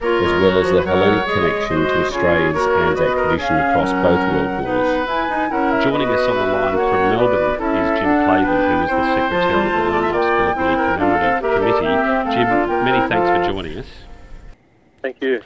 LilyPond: <<
  \new Staff \with { instrumentName = "flute" } { \time 4/4 \tempo 4 = 142 cis''2 fis''4 dis''4~ | dis''4 cis''2 dis''4 | f''4 fis''2. | gis''4 fis''8 e''8 dis''4 e''4 |
fis''4 d''4 e''4 fis''4 | g''2 a''2 | g''2 f''4 e''8 d''8 | e''4 f''4 g''4 f''4 | }
  \new Staff \with { instrumentName = "oboe" } { \time 4/4 ais'4.~ ais'16 b'16 cis''2 | c''4 gis'4 ais'4 b'8 ais'8 | gis'4 ais'2 b'4~ | b'4 ais'4 b'2 |
cis''4 b'4 a'2 | b'4 c''2~ c''8 d''16 e''16 | d''4 c''8 ais'8 a'4 ais'8 a'8 | g'4 a'4 ais'4 a'4 | }
  \new Staff \with { instrumentName = "clarinet" } { \time 4/4 f'4 fis'4 ais'4 gis'4 | fis'4 f'4 fis'2 | cis'2. dis'4 | e'8 dis'8 e'4 fis'2~ |
fis'2 e'4 d'4~ | d'4 e'4 f'2~ | f'4 e'4 f'8 a'8 g'4 | c'4. f'4 e'8 f'4 | }
  \new Staff \with { instrumentName = "bassoon" } { \time 4/4 ais8 gis8 fis8 f8 fis4 gis4~ | gis4 cis4 ais4 b4 | cis'4 fis2 b4 | e'8 dis'8 cis'4 b2 |
ais4 b4 cis'4 d'4 | b4 c'4 f8 g8 a4 | ais4 c'4 d'8 c'8 ais4~ | ais8 c'8 a8 d'8 ais8 c'8 f4 | }
>>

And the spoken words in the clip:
as well as the Hellenic connection to Australia's Anzac tradition across both world wars. Joining us on the line from Melbourne is Jim Claven, who is the Secretary of the Lemnos Gallipoli Commemorative Committee. Jim, many thanks for joining us. Thank you.